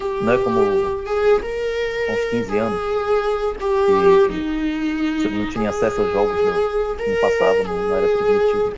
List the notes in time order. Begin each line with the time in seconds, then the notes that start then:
0.00 G4
1.06 G#4
1.42 A#4
2.48 G#4
3.60 G4
4.29 D#4
5.54 G#4
6.98 A#4
7.65 G#4